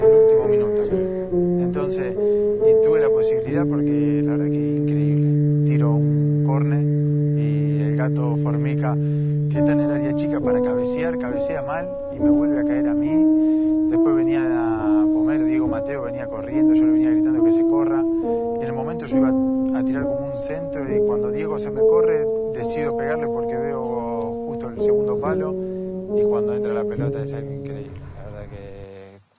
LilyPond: \new Staff \with { instrumentName = "tuba" } { \time 4/4 \tempo 4 = 69 a8 gis8 fis8 f8 fis8 gis8 a4 | d1~ | d2. d'4 | b4 cis'4 d'4 dis'4 |
e'4 dis'4 cis'4 dis'4 | e'4 ais4 c'4 cis'4 | gis4 a4 ais2~ | ais8 gis8 fis4 gis4 cis4 | }